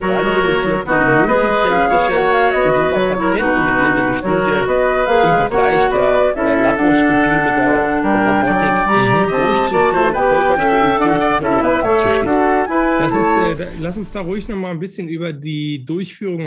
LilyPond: <<
  \new Staff \with { instrumentName = "flute" } { \time 4/4 \tempo 4 = 142 cis''2 dis''2 | f''4 fis''8 f''8 dis''4 cis''4 | b'2 cis''4 dis''4 | f''4 fis''4 d''4 e''4 |
fis''2. g''4~ | g''4 ais''4 a''2 | g''2 fis''4 e''4~ | e''4 fis''4 gis''4 a''4 | }
  \new Staff \with { instrumentName = "oboe" } { \time 4/4 ais'2 fis'4 b'4~ | b'8 cis''2 b'4 ais'8 | fis'2 ais'4 b'4~ | b'4 cis''4 b'4 a'4~ |
a'2. ais'4 | d''2 dis''4 d''8 c''8 | b'4 e''4 d''16 fis'16 d''8 a'8 b'8 | cis''4 a'4 b'4 cis''4 | }
  \new Staff \with { instrumentName = "clarinet" } { \time 4/4 fis'2 dis'4 gis'4~ | gis'4 fis'2~ fis'8 e'8 | dis'2 fis'2 | gis'4 fis'2 e'4 |
d'1~ | d'4 g'2 fis'4 | g'4 a'2 e'4 | a'8 g'8 fis'4 e'2 | }
  \new Staff \with { instrumentName = "bassoon" } { \time 4/4 fis8 gis8 ais8 fis8 b8 ais8 b8 gis8 | cis'8 b8 ais4 b4 fis4 | b,2 fis4 b4 | ais8 gis8 ais4 b4 cis'4 |
d'2 d4 g4 | fis4 g4 c'4 ais8 a8 | b4 cis'4 d'4 cis'8 b8 | a4 d'4 e'4 a4 | }
>>